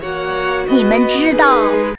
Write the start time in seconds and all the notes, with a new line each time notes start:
0.00 A#3 F#4 C#5 F#5
0.67 B3 B4 D#5
1.29 A#3 D#4 G#4 B4
1.63 G#3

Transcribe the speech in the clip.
：“你们知道